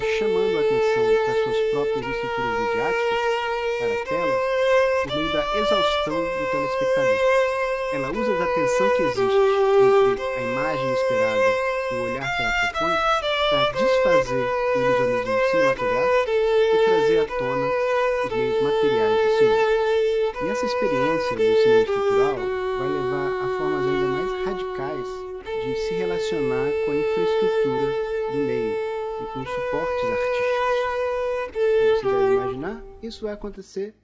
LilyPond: \new Staff \with { instrumentName = "violin" } { \time 4/4 \tempo 4 = 59 a'2 ais'2 | c''4 d''4 c''2 | b'4 g'4 c''2 | f''8 e''8 d''8 c''8 b'4 c''8 b'8 |
a'4 b'4 a'2 | b'4 a'8 g'8 fis'2~ | fis'4 a'2.~ | a'4 b'2 a'8 g'8 | }